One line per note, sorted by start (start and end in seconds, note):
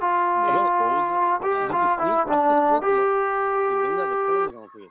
0.00 1.40 F4
1.42 1.70 G4
1.72 1.98 F4
1.98 2.26 E4
2.27 2.81 D4
2.81 4.50 G4